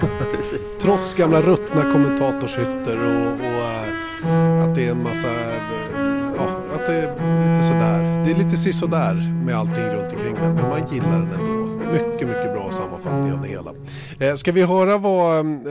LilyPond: \new Staff \with { instrumentName = "double bass" } { \time 4/4 \tempo 4 = 142 gis2 fis4 gis4 | cis'2 c'4 cis'4 | dis'4 e'4 e2 | e'4 dis'4 cis'4 fis4 |
b4 e2.~ | e2. b4 | gis8 e8 b,4 e4 a4 | ais4 b4 fis4 cis4 | }